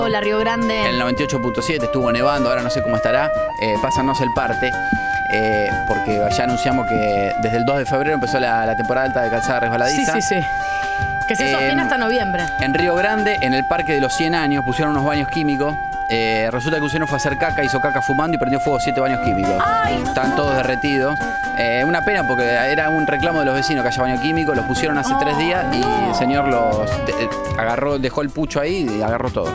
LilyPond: \new Staff \with { instrumentName = "flute" } { \time 4/4 \tempo 4 = 69 c''2 d''4 dis''4 | ais''4 g''2 f''4~ | f''4 g''2.~ | g''1~ |
g''2. gis''4 | g''4 f''2 g''4~ | g''1~ | g''2 f''8. dis''16 cis''4 | }